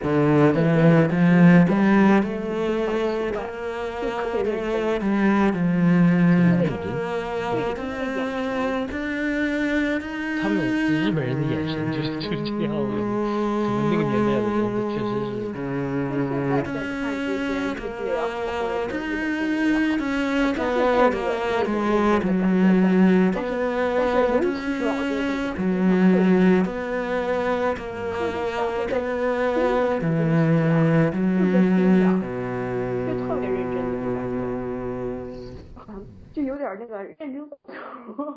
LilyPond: \new Staff \with { instrumentName = "cello" } { \time 4/4 \tempo 4 = 54 d8 e8 f8 g8 a4 ais4 | a8 g8 f4 ais4 c'4 | d'4 dis'4 dis4 gis4~ | gis2 cis4 cis'4 |
ais4 dis'4 cis'8 b8 ais8 gis8 | fis4 b4 cis'4 fis4 | b4 ais4 b4 e4 | fis4 b,2. | }